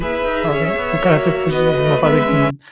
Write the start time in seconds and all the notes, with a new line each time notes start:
0.00 E4 G#4 B4 E5
0.24 D#4
0.50 C#4 C#5
0.76 B3
1.00 A#3 F#4
1.48 B3 B4 D#5
1.78 A3
2.01 G#3 B3 E5
2.26 C#4